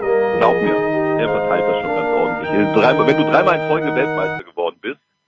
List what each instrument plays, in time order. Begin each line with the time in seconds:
0.00 tuba G3, trombone A#3, horn A#4, trumpet D#5
0.32 tuba F3, horn G#4
0.61 tuba D#3, trombone D#4
0.92 horn G4
1.23 tuba G#3, horn C5, trumpet F5
1.84 tuba A#3, trombone D4, horn A#4
2.43 tuba D#3, trombone D#4, trumpet G5
3.80 trumpet F#5